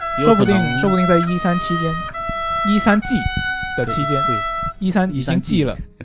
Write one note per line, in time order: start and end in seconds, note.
0.00 0.43 E5
0.44 0.86 F#5
0.86 1.26 E5
1.26 2.12 D#5
2.13 2.98 E5
3.01 3.87 F#5
3.87 4.73 E5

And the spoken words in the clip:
说不定说不定在一三期间，一三季的期间，对，一三已经季了，